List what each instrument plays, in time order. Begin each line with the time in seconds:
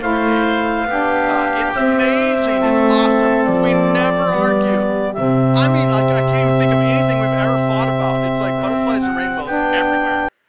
0.00 double bass A3, saxophone E4, oboe C5, clarinet F5
0.84 double bass B3, saxophone D4, oboe G4
1.74 saxophone C4, double bass C4, clarinet E5
2.60 double bass A3, oboe A4
3.44 double bass F3, clarinet D5
4.28 double bass G3, saxophone B3, oboe G4
5.13 double bass C3, saxophone C4, clarinet E5
8.61 double bass C4
8.99 clarinet F#5
9.45 double bass B3, saxophone D4, clarinet G5